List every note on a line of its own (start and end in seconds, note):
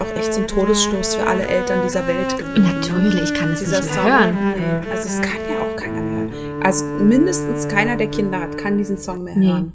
0.00 0.49 A3
0.49 0.94 G#3
0.94 1.43 A3
1.44 1.92 B3
1.92 2.41 C4
2.41 2.90 C#4
2.91 3.63 D4
3.65 3.88 C#4
3.88 4.11 B3
4.11 4.33 A3
4.33 4.57 G3
4.59 4.83 E3
4.84 5.06 A3
5.06 5.30 G3
5.31 5.80 A3
5.84 6.30 A2
6.30 9.17 D3